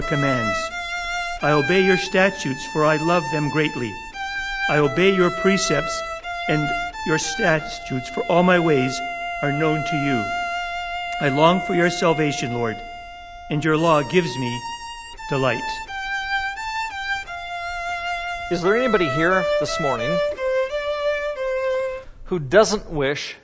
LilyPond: \new Staff \with { instrumentName = "violin" } { \time 4/4 \tempo 4 = 87 e''4 f''4 g''4 a''4~ | a''2 g''4 e''4~ | e''4 f''4 a''8 g''8 f''4~ | f''1~ |
f''1 | ais''2 a''4 g''4 | a''8 g''8 f''2 e''4 | d''8 e''8 d''8 c''8 d''4 c''4 | }